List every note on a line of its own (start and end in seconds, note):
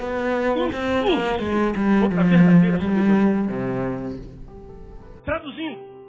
0.00 0.70 B3
0.72 1.07 C4
1.07 1.39 A#3
1.39 1.73 G#3
1.75 2.10 G3
2.10 2.79 F3
2.79 3.48 G3
3.48 4.17 C3